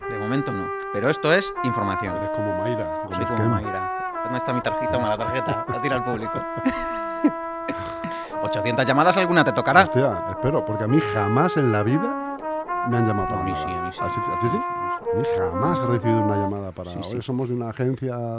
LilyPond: \new Staff \with { instrumentName = "trombone" } { \time 4/4 \tempo 4 = 116 g'2. f'4 | dis'2 e'4 fis'4 | e'4 dis'4 e'4 fis'4 | e'1 |
dis'4 e'2 dis'8 e'8 | dis'4 gis'2 cis'4 | dis'8 f'8 fis'2 f'4~ | f'4 ais4 c'4 d'4 | }